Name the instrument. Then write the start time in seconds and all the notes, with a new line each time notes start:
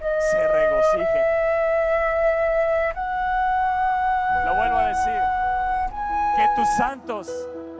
flute
0.00 D#5
0.96 E5
2.94 F#5
5.91 G#5